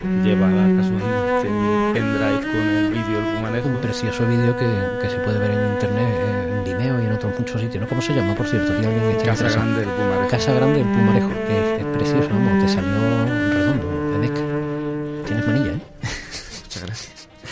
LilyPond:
\new Staff \with { instrumentName = "cello" } { \time 4/4 \tempo 4 = 122 fis2 b4 gis4 | cis'4 dis'4 e'4 b4~ | b1~ | b1 |
e'4 d'4 a4 d'8 cis'8 | b4 a4 g4 a4 | d4 g4 cis'4 d'4 | d2. d'4 | }